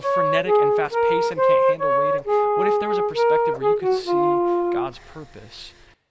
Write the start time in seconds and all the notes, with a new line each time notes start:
0.00 C#5
0.43 G#4
0.90 A#4
1.35 C5
1.76 C#5
2.24 G#4
3.13 A#4
3.59 G#4
3.78 F#4
4.02 F4